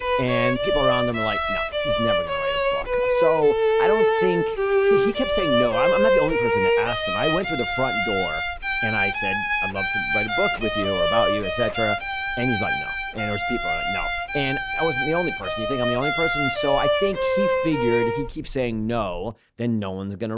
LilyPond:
\new Staff \with { instrumentName = "violin" } { \time 4/4 \tempo 4 = 105 b'8 cis''8 d''4 e''4 d''4 | cis''4 b'4 a'2 | g'4 d''4 c''4 ais'4 | dis''4 f''2 g''4 |
gis''4 g''4 f''8 dis''8 d''4 | dis''8 f''8 g''2 f''4~ | f''4 g''2 dis''4 | f''4 d''4 c''4 ais'4 | }